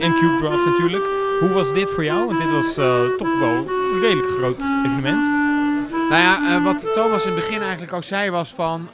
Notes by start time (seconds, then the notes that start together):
0.00 E4
0.47 F4
0.90 G4
2.06 F4
2.28 E4
2.74 F#4
3.20 E4
3.64 F#4
4.55 C#4
5.01 D4
5.89 E4
6.34 D4
6.82 A4